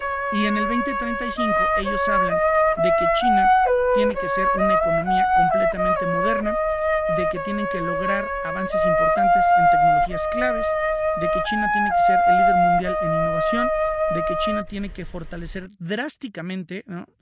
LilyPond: \new Staff \with { instrumentName = "flute" } { \time 4/4 \tempo 4 = 131 cis''2. dis''4 | cis''4 dis''4 e''4 fis''4 | b'4 cis''4 dis''8 e''8 fis''4 | e''8 dis''8 cis''4 dis''2 |
cis''2. dis''4 | f''2 dis''2~ | dis''4 gis''4 f''2 | dis''1 | }